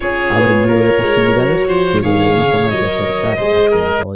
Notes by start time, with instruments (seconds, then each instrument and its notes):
0.00 tuba C#4, viola F4, oboe G#4, violin C#5
0.35 tuba B3
0.67 tuba A#3, oboe A#4
1.02 tuba G#3
1.35 tuba F#3, viola F#4
1.67 tuba F3, oboe C5
2.01 tuba D#3, viola G#4, oboe C#5, violin F5
2.37 tuba C#3
2.69 tuba F#3, viola A#4, violin D#5
3.36 tuba G#3, viola G#4, oboe C5
3.70 oboe A#4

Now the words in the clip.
abre un mundo de posibilidades, pero de alguna forma hay que acercar a quien acaba